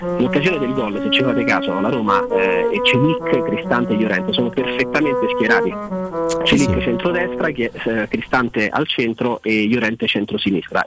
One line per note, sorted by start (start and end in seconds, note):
0.00 0.23 F3
0.23 0.44 F#3
0.44 0.89 G#3
0.90 2.03 C#4
2.04 2.27 B3
2.29 2.73 A#3
2.73 3.19 B3
3.19 3.63 E3
3.63 4.54 F#3
4.55 5.01 B2
5.01 5.45 B3
5.45 5.68 A#3
5.69 5.89 G#3
5.89 6.10 F#3
6.10 6.55 E3
6.57 7.03 F#3
7.06 7.51 B2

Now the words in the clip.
In occasione occasione del gol, se ci fate caso, la Roma eh, e Celic, Cristante e Llorente sono perfettamente schierati. Celic sì. centrodestra, eh, Cristante al centro e Llorente centro-sinistra.